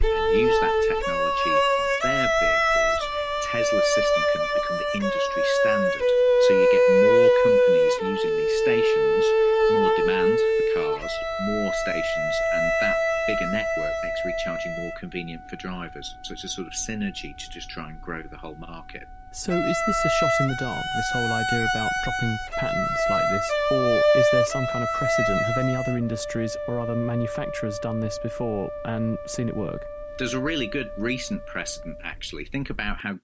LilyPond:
\new Staff \with { instrumentName = "violin" } { \time 4/4 \tempo 4 = 60 a'4 cis''4 e''4 d''4~ | d''4 cis''4 b'2 | a'2. e''4~ | e''2. fis''4~ |
fis''2.~ fis''8 e''8~ | e''8 fis''2 e''4 d''8~ | d''8 e''4. d''2~ | d''1 | }